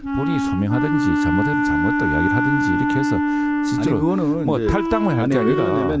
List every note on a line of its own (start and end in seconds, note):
0.00 0.66 C#4
0.66 4.61 D4
4.62 5.27 E4
5.29 5.93 F#4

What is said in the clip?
본인이 소명하든지 잘못하면 잘못했다고 이야기를 하든지 이렇게 해서 아니 실제로 그거는 뭐 탈당을 할 아니 게왜 아니라. 그러냐면